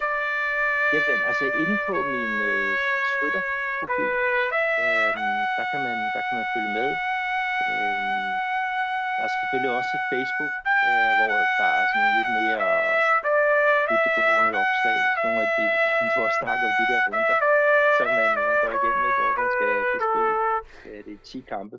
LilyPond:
\new Staff \with { instrumentName = "trumpet" } { \time 4/4 \tempo 4 = 93 d''2. cis''4~ | cis''2 b'4 e''4 | fis''1~ | fis''1~ |
fis''8 g''4 fis''4 g''8 fis''8 e''8~ | e''8 d''4 e''4 fis''4 e''8~ | e''4. fis''4 e''8 d''4 | e''8 d''8 cis''4 b'4 a'4 | }